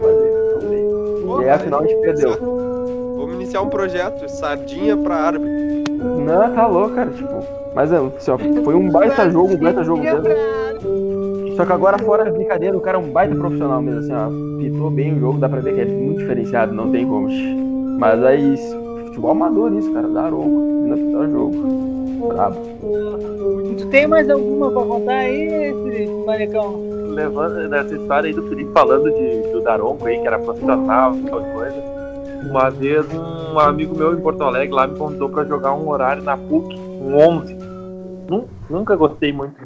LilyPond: \new Staff \with { instrumentName = "tuba" } { \time 4/4 \tempo 4 = 50 a8 gis8 fis8 a8 b4 cis'4 | d'4 b4 cis'4 d'8 cis'8 | b8 a8 g4 a4 d4~ | d4 g4 c'4 ais4 |
dis'4 d'4 c'8 ais8 gis8 g8 | gis1 | a4 ais8 c'8 cis'4 cis4 | fis1 | }